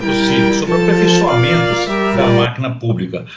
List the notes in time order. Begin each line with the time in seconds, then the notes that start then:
0.00 G3 E4 A#4 G5
0.66 F3 F4 A4 A5
1.27 A#3 D5 F5
1.86 G3 G4 A#4 E5
2.16 F4 D5